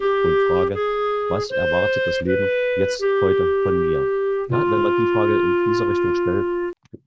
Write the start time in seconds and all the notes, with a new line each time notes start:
0.00 G4
0.72 G#4
1.49 C5
2.25 B4
2.99 G4
4.49 F4